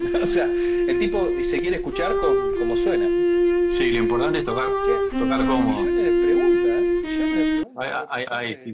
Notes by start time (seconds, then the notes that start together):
0.00 F4
1.92 G4
2.55 F4
4.46 G4
5.12 C4
5.76 F4
7.03 D#4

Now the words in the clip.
o sea, el tipo se quiere escuchar como suena, ¿viste? Sí, lo importante es tocar, tocar cómodo. Millones de preguntas, ¿eh? Millones de preguntas.